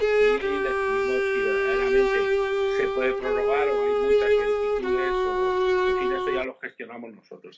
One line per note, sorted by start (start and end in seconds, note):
0.00 0.40 G#4
0.41 3.20 G4
3.23 4.82 G#4
4.82 6.42 F#4